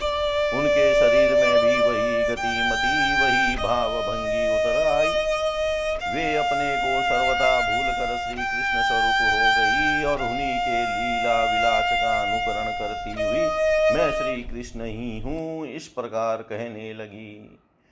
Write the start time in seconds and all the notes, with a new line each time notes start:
0.00 D5
2.36 G5
3.57 D#5
6.00 F5
8.36 G5
10.18 F5
13.16 D#5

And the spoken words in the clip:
उनके शरीर में भी वही गति मति, वही भाव भंगी उतर आई। वे अपने को सर्वथा भूल कर श्री कृष्ण स्वरूप हो गई और उन्हीं के लीला विलास का अनुकरण करती हुई मैं श्री कृष्ण ही हूँ, इस प्रकार कहने लगी।